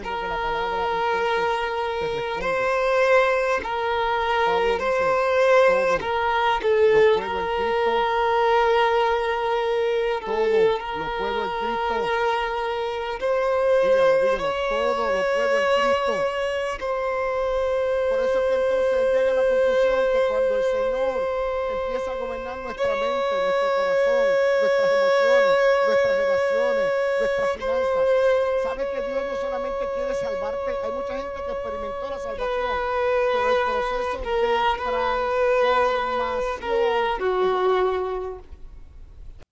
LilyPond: \new Staff \with { instrumentName = "violin" } { \time 4/4 \tempo 4 = 50 ais'2 c''4 ais'4 | c''4 ais'8 a'8 ais'2~ | ais'8 a'8 ais'2 c''4 | cis''2 c''2~ |
c''2. cis''4~ | cis''2. c''4 | cis''2. b'4~ | b'8 ais'8 b'4. ais'8 fis'4 | }